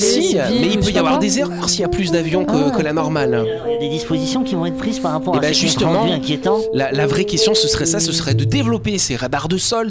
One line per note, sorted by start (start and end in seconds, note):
0.00 0.45 G3
0.47 0.92 B3
0.92 1.37 C4
1.37 1.80 F3
1.80 2.03 F4
2.06 2.29 E4
2.30 2.49 D4
2.49 2.72 C4
2.72 2.94 A#3
2.96 3.16 C4
3.16 3.61 A3
3.63 4.08 A#3
4.09 6.42 C4
6.42 6.87 A3
6.89 7.34 G#3
7.36 7.80 A3
7.80 8.25 E3
8.28 8.73 A2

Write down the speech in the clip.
si, vide mais il peut y avoir des erreurs s'il y a plus d'avions que, Ah. que la normale. Il y a des dispositions qui vont être prises par rapport Eh à ben, ces comptes justement, rendus inquiétants. La, la vraie question, ce serait ça, ce serait de développer ces radars de sol,